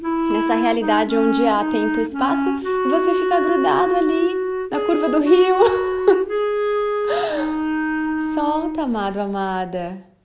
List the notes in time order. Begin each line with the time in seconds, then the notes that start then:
0.00 E4
0.78 D#4
1.05 C#4
1.55 D#4
2.10 C#4
2.61 F#4
4.69 G#4
5.23 F#4
6.26 G#4
7.29 D#4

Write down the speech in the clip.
nessa realidade onde há tempo e espaço e você fica grudado ali na curva do rio. Solta, amado, amada.